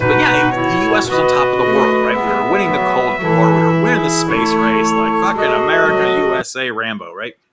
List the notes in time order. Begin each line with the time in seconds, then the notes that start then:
0.00 B2 D#4 F#4 B4
0.51 E4 C#5
1.06 B3 F#4 B4 D#5
1.66 A3
2.12 G#3 B3 E5
2.68 F#3
3.21 E3 E4 A4
3.75 G#4
4.27 A3 A4 C#5
5.34 G#3 F#4 D#5
5.88 F#3